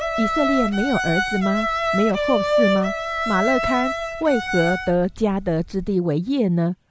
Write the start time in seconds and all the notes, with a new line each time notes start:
0.00 E5
0.72 F#5
1.41 E5
2.14 D5
2.83 E5
4.24 F#5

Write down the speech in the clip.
以色列没有儿子吗？没有后嗣吗？马勒堪为何得加德之地为业呢？